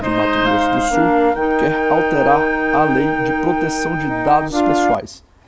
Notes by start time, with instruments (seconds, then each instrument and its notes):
0.00 bassoon G#3, clarinet D#4, oboe C5, flute D#5
0.45 flute F5
0.89 bassoon A#3, clarinet D4, oboe A#4
1.34 bassoon D#3, clarinet D#4, flute G5
4.08 bassoon D#4
4.50 bassoon D4, clarinet F4, flute F5